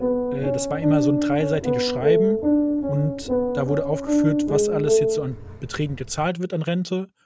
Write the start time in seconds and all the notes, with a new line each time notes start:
0.00 B3
0.42 C#4
0.81 D4
1.39 C#4
1.64 B3
2.01 A3
2.42 D4
2.82 C#4
3.28 B3
3.66 C#4
4.06 D4
4.48 G#3
4.85 A3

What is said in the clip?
äh, das war immer so ein dreiseitiges Schreiben und da wurde aufgeführt, was alles jetzt so an Beträgen gezahlt wird an Rente.